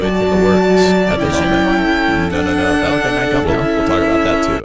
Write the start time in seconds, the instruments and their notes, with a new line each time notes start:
0.00 cello F#3, viola F#4, violin D5 A5
1.14 cello C#4, viola E4, violin G5
1.76 violin A4
2.30 cello D4, viola D4, violin F#5
3.45 cello C#4, viola E4, violin E5